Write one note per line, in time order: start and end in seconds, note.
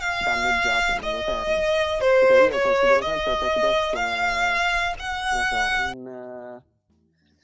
0.00 0.98 F5
1.02 2.00 D#5
2.00 2.49 C5
2.52 3.01 C#5
3.01 3.95 D#5
3.95 4.94 F5
4.99 5.94 F#5